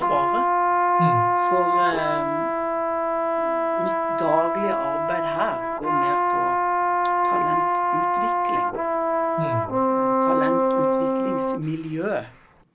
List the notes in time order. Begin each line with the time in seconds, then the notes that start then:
0.00 F4
1.95 E4
5.83 F4
8.74 E4
9.68 C4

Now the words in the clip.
svare. Mm. For eh, mitt daglige arbeid her går mer på talentutvikling. Mm. eh, talentutviklingsmiljø.